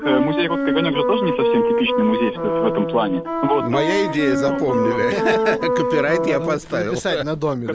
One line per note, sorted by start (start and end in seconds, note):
0.00 0.45 D4
0.45 0.91 C#4
0.91 1.37 B3
1.37 1.84 A#3
1.85 2.31 B3
2.34 3.24 E3
3.24 3.70 E4
3.72 4.16 D#4
4.16 4.63 C#4
4.67 5.13 B3
5.14 5.58 A3
5.58 6.04 B3
6.06 6.52 E3